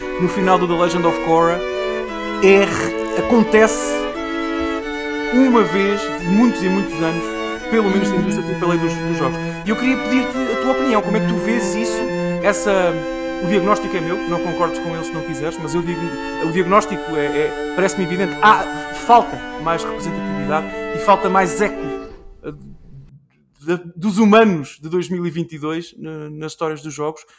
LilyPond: <<
  \new Staff \with { instrumentName = "violin" } { \time 4/4 \tempo 4 = 87 b'4 cis''4 d''4 e''4 | cis''4 d''4 e''4 fis''4 | e''4 a''4 gis''8 fis''4. | gis''2 fis''4 e''4 |
a''2 g''2~ | g''2. a''4 | fis''1~ | fis''4 e''2. | }
  \new Staff \with { instrumentName = "violin" } { \time 4/4 fis'8 gis'8 ais'4 b'2 | a'4. gis'8 a'2~ | a'2 cis''4 b'4~ | b'2 d''4 c''4~ |
c''1~ | c''2~ c''8 ais'8 a'4~ | a'1 | b'2 a'4. g'8 | }
  \new Staff \with { instrumentName = "viola" } { \time 4/4 d'4 e'4 fis'4 e'4~ | e'4 d'4 e'4 d'4~ | d'4 e'2 dis'4 | e'2 d'4 g'4 |
f'2 e'2~ | e'1 | d'1~ | d'2. cis'4 | }
  \new Staff \with { instrumentName = "cello" } { \time 4/4 b2~ b8 a8 gis4 | a4 b4 cis'4 d'4~ | d'4 cis'4 a4 b4 | e2 b4 c'4 |
f8 g8 a8 f8 c'2~ | c'2. cis'4 | d'2 d4 d'8 cis'8 | b8 a8 g4 a2 | }
>>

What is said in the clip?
No final do The Legend of Korra é, acontece uma vez de muitos e muitos anos, pelo menos na Uhum. indústria AAA dos, dos jogos. E eu queria pedir-te a tua opinião. Como é que tu vês isso? Essa, o diagnóstico é meu, não concordes com ele se não quiseres, mas eu digo, o diagnóstico é, é- parece-me evidente. Há, falta mais representatividade e falta mais eco eh, de- dos humanos de 2022 na- nas histórias dos jogos.